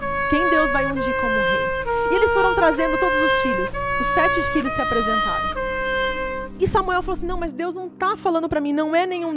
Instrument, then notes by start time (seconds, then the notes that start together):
oboe
0.00 C#5
0.95 C5
1.85 A#4
2.77 C5
3.73 C#5
4.64 D#5
5.55 C5